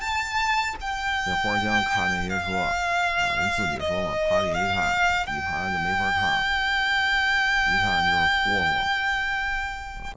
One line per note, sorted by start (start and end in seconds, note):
0.00 0.75 A5
0.80 2.29 G5
2.29 3.79 F5
3.79 4.53 D#5
4.53 5.26 F5
5.26 10.14 G5